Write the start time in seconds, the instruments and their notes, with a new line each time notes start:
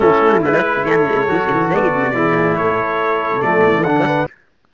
0.00 tuba A3, trombone C#4, horn E4, trumpet A4
0.42 tuba G#3, trombone E4, trumpet B4
0.84 tuba A3, horn A4, trumpet C#5
1.07 tuba G#3
1.26 tuba F#3, trombone F#4
1.51 tuba E3
1.72 tuba B3, trumpet D5
2.13 tuba E3, trombone E4, horn G#4
2.56 tuba A3, horn A4, trumpet C#5
3.41 tuba F3, trombone A3, trumpet D5
3.64 tuba E3
3.83 tuba D3, trombone D4, trumpet F#5
4.06 horn B4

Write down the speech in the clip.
وصول الملف يعني الجزء الزايد من للبودكاست